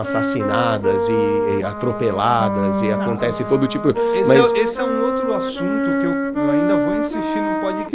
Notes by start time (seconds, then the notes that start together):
0.03 C#4
0.38 C4
0.82 A#3
1.61 G#3
2.37 G3
3.16 G#3
3.94 A#3
4.74 C4
5.54 C#4
6.33 D4
7.11 D#4